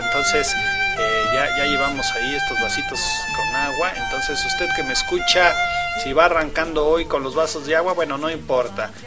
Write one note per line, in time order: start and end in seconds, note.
0.00 0.47 F5
0.47 0.96 G5
0.96 1.45 E5
1.45 1.94 F5
1.95 2.93 G5
2.93 3.91 A5
3.94 5.17 G5
5.17 6.15 F5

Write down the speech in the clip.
Entonces, eh, ya, ya llevamos ahí estos vasitos con agua. Entonces, usted que me escucha, si va arrancando hoy con los vasos de agua, bueno, no importa.